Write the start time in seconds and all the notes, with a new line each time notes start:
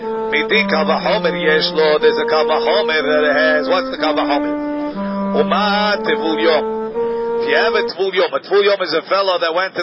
0.00 A3
0.51 G3
0.99 F3
1.99 A#3
2.97 C4
3.96 D4
4.94 G3
5.92 A3
6.93 A#3